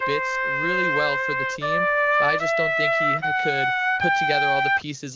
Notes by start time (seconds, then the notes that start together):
0.00 C5
1.61 D5
2.39 E5
3.21 F#5
4.00 G5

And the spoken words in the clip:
bits really well for the team, but I just don't think he could put together all the pieces